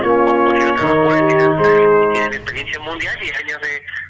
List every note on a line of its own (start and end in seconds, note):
0.00 0.79 A#3
0.00 0.79 C#4
0.00 0.77 F4
0.00 1.56 C#5
0.77 1.57 D#3
0.77 2.33 D#4
0.77 1.16 A#4
1.18 1.56 G4
1.56 2.35 G#3
1.56 2.33 G#4
1.56 2.34 C5